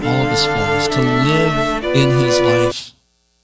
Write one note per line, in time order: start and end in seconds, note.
0.00 0.91 D3
0.00 1.81 D4
0.00 1.83 A4
0.00 0.89 F5
0.89 1.83 A3
0.89 1.80 E5
1.81 2.72 B3
1.81 2.72 F4
1.81 2.72 B4
1.81 2.72 D5